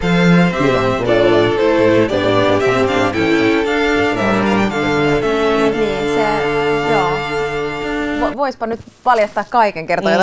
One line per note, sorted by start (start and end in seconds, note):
0.00 0.51 F3
0.00 0.52 A4
0.00 1.04 C5
0.00 0.52 F5
0.51 1.03 C4
0.51 1.05 G4
0.51 1.04 E5
1.04 1.57 D4
1.04 1.58 F4
1.04 2.08 A4
1.04 1.57 D5
1.57 2.10 A3
1.57 2.10 E4
1.57 2.08 C5
2.08 2.60 B3
2.08 2.62 D4
2.08 3.13 G4
2.08 2.59 D5
2.59 3.12 C4
2.59 2.87 C4
2.59 2.85 E5
2.87 3.13 D4
2.87 3.12 F5
3.12 3.64 C#4
3.12 3.64 E4
3.12 4.14 A4
3.12 3.64 G5
3.64 5.21 D4
3.64 4.17 D4
3.64 4.16 F5
4.14 4.66 A#4
4.14 4.42 E5
4.20 4.70 G3
4.46 4.56 F5
4.56 4.69 G5
4.70 5.22 D3
4.70 8.34 A4
4.70 5.21 F5
5.21 5.72 A3
5.21 5.73 C#4
5.21 5.71 E5
5.71 7.81 D3
5.71 8.34 D4
5.71 8.32 F5
7.82 8.34 D4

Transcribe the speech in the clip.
livehän tulee olemaan, niin kuin siitä ei voi mitään sanoa vielä, mm. mutta kyllä se tulee olemaan tosi spesiaali. Joo. Niin, se, joo. Voispa nyt paljastaa kaiken kertoja mm.